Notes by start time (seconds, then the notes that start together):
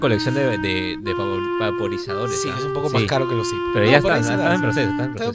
0.00 D#4
1.03 F4
2.05 G4
3.13 F4
4.12 D4